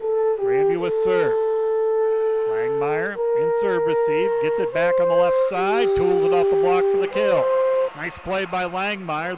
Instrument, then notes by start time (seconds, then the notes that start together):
horn
0.00 A4
0.37 G4
0.79 A4
3.15 A#4
4.72 C5
5.54 G4
7.11 C5